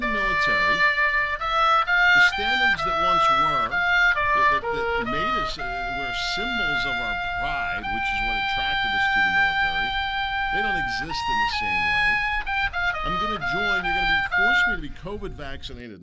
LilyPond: \new Staff \with { instrumentName = "oboe" } { \time 4/4 \tempo 4 = 130 d''2. e''4 | f''4 g''4 e''2 | f''4 d''4 ais'4 dis''4 | f''1~ |
f''4 g''2.~ | g''1 | ais''4 gis''2 g''8 f''8 | dis''4 f''4 g''4 f''4 | }